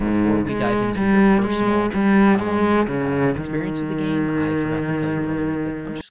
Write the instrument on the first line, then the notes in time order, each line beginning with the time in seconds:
cello
0.00 G#2
0.47 G#3
0.96 G3
1.42 G#3
1.94 G3
2.39 G#3
2.87 C#3
3.37 D#3